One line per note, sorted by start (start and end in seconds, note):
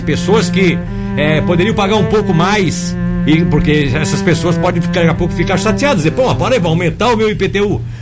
0.00 0.86 F3
0.86 1.71 G3
1.71 2.14 A3
2.14 2.57 G3
2.60 3.87 F3
3.87 4.29 G3
4.29 4.72 E3
4.73 5.14 F3
5.14 5.99 G3
5.99 6.85 C3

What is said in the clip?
Pessoas que é, poderiam pagar um pouco mais e porque essas pessoas podem daqui a pouco ficar chateadas, dizer, pô, para aí, vai aumentar o meu IPTU.